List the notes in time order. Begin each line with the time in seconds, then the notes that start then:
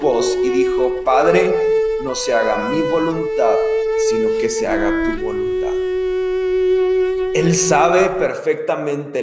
0.01 F#4
1.06 A4
2.08 B4
3.11 A4
4.67 E4
5.17 F#4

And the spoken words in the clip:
voz y dijo, Padre, no se haga mi voluntad, sino que se haga tu voluntad. Él sabe perfectamente